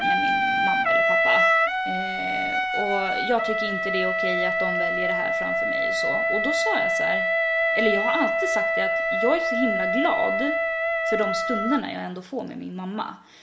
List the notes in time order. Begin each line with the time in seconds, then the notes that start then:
0.00 G5
0.85 E5
1.66 F#5
3.37 E5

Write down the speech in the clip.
med min mamma eller pappa. Eh, och jag tycker inte det är okej att de väljer det här framför mig och så. Och då sa jag så här, eller jag har alltid sagt det att jag är så himla glad för de stunderna jag ändå får med min mamma.